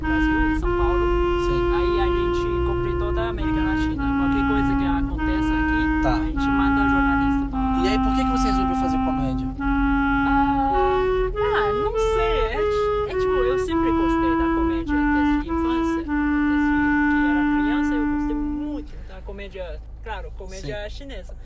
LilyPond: \new Staff \with { instrumentName = "clarinet" } { \time 4/4 \tempo 4 = 102 dis'4 f'2.~ | f'4.~ f'16 dis'4 cis'4~ cis'16~ | cis'8. dis'2 cis'4~ cis'16~ | cis'8. c'2.~ c'16~ |
c'16 cis'2 fis'4 gis'8.~ | gis'16 a'4 gis'4 fis'4 e'8.~ | e'4~ e'16 d'4 e'4 d'8.~ | d'1 | }